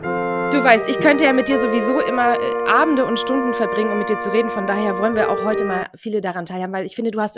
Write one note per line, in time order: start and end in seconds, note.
0.00 0.74 F3
0.00 0.74 C4
0.00 0.73 A4
0.00 0.73 F5
0.73 1.47 G3
0.73 1.47 G4
0.73 1.48 A#4
0.73 2.20 D#5
1.48 2.20 A3
1.48 5.15 F4
1.48 2.20 C5
2.20 5.12 A#3
2.20 5.83 A#4
2.20 5.50 D5
5.13 5.50 A3
5.13 5.83 G4
5.50 5.83 G3
5.50 5.83 D#5